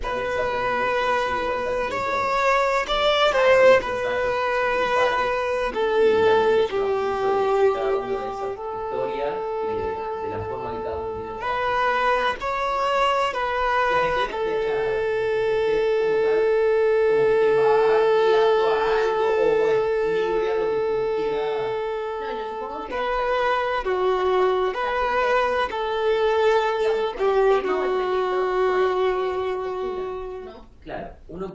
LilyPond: \new Staff \with { instrumentName = "violin" } { \time 4/4 \tempo 4 = 63 b'2 cis''4 d''8 c''8 | b'2 a'4 g'4~ | g'4 a'2. | b'4 cis''4 b'4 a'4~ |
a'1~ | a'1 | b'4 fis'4 b'4 a'4~ | a'8 g'8 fis'2. | }